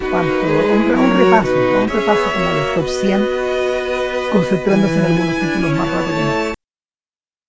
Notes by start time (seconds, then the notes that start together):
0.00 B3 D#4 F#4 B4
0.24 A#3
0.45 G#3 G#4
0.69 E4
0.93 F#3 A#4 C#5
1.14 F#4
1.41 B2 D#4 F#4 B4
1.87 C#4 G#4 C#5 E5
2.12 B3
2.33 A#3 F#4
2.79 B3 B4 D#5
4.67 E3 E4 G#5
5.18 E4
5.40 D4
5.61 C#4 C#5
5.74 A5
5.85 B3
6.11 A3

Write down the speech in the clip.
cuánto, a un, un, repaso, a un repaso como del top 100, concentrándose en algunos títulos más rato que en otros.